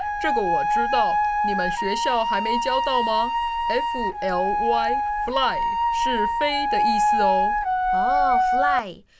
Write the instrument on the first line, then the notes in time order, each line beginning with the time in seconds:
flute
0.00 G#5
1.76 A#5
4.11 G#5
5.32 A#5
6.48 G#5
7.64 F#5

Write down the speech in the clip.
这个我知道，你们学校还没教到吗？F L Y，Fly 是飞的意思哦。哦，fly，